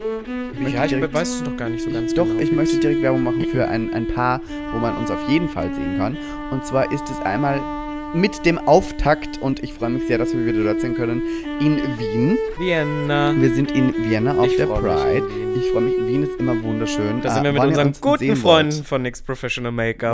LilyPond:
\new Staff \with { instrumentName = "viola" } { \time 4/4 \tempo 4 = 110 a8 b8 cis'4 b4 e'4~ | e'1~ | e'16 d'2 cis'4 d'8.~ | d'1~ |
d'2 e'2~ | e'4 d'4 a'4 b'4 | e'4 d'8 e'8 fis'4 g'4 | fis'2 e'8 d'4. | }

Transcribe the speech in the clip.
Ich möchte ja, ich direkt- weiß es noch gar nicht so ich, ganz doch, genau. ich fix. möchte direkt Werbung machen für ein, ein Paar, wo man uns auf jeden Fall sehen kann. Und zwar ist es einmal mit dem Auftakt, und ich freue mich sehr, dass wir wieder dort sein können, in Wien. Vienna. Wir sind in Vienna auf Ich der Pride. Ich freue mich. Wien ist immer wunderschön. Da Äh, sind wir mit wann unseren uns guten Freunden wollt, von NYX Professional Make-up.